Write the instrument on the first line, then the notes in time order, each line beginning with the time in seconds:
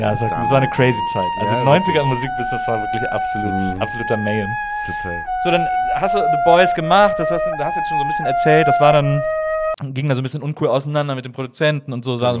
flute
0.00 G#5
0.75 A#5
2.24 F#5
3.77 G#5
5.25 F#5
6.02 F5
6.77 D#5
7.52 G#5
8.23 F5
9.01 D#5